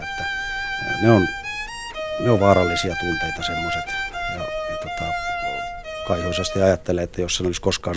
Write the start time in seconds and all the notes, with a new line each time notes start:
0.00 G5
1.43 G#5
1.67 A#5
1.94 D#5
2.40 F5
2.89 G5
3.40 F5
3.86 G5
4.13 F5
4.37 D#5
4.85 F5
5.83 D#5